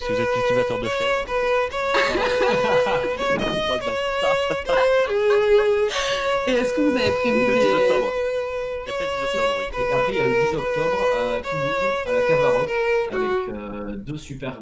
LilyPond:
\new Staff \with { instrumentName = "violin" } { \time 4/4 \tempo 4 = 142 b'2 cis''4 b'4 | cis''4 b'2~ b'8 cis''8 | dis''4 cis''2 c''4 | gis'2 cis''4. b'8~ |
b'1~ | b'4 cis''2 b'4 | ais'4 b'2 cis''4~ | cis''8 b'4. ais'4 fis'4 | }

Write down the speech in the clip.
si vous êtes cultivateur de chèvres, euh. Dans le. Et est-ce que vous avez prévu Le des... 10 octobre. Et après, le 10 octobre, oui. Et après, il y a le 10 octobre à Toulouse, à la Cavaroc, avec euh, deux super